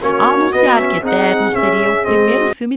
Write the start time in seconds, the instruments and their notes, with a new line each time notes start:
0.00 tuba A#3, trombone C#4, horn F#4, trumpet C#5
0.51 trombone B3, tuba B3, trumpet D#5
0.76 trombone C#4, trumpet E5
1.01 tuba C4, trombone D#4, horn G#4, trumpet F#5
1.52 trombone C#4, tuba C#4, trumpet E5
2.03 tuba G#3, trombone C4, trumpet D#5
2.31 horn F#4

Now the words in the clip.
ao anunciar que Eterno seria o primeiro filme